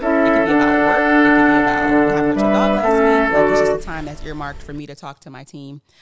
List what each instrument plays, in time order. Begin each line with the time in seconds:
0.00 bassoon C#4, clarinet E4, oboe A4, flute E5
0.45 clarinet D4, bassoon D4, flute F#5
1.88 bassoon D3
2.35 bassoon G3, oboe B4, flute E5
2.82 bassoon A3, clarinet C#4, oboe A4
3.31 bassoon D3, clarinet F#4, flute D5